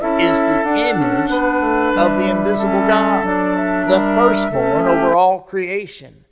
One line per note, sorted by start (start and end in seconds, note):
0.00 0.64 C#4
0.00 0.65 E4
0.00 1.30 A4
0.00 0.64 E5
0.64 0.96 D4
0.64 2.58 D4
0.64 1.93 F#5
0.98 1.29 C#4
1.29 1.60 B3
1.29 2.58 B4
1.60 1.92 A3
1.94 3.23 G3
1.94 3.25 E5
2.58 3.22 C#4
2.58 3.86 A4
3.22 3.88 F#3
3.22 4.51 D4
3.22 3.55 D5
3.55 5.14 E5
3.86 4.51 G3
3.86 4.50 A#4
4.51 5.14 A3
4.51 5.14 C#4
4.51 4.83 A4
4.83 5.14 G4